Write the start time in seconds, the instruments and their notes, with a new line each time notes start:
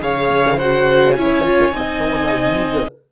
0.00 cello C#3, viola G#4, violin C#5 F5
0.57 viola F#4, violin C5 F#5
1.12 cello C#4, viola E4, violin C#5 G#5
1.44 viola F4
1.72 cello C4, viola D#4, violin D#5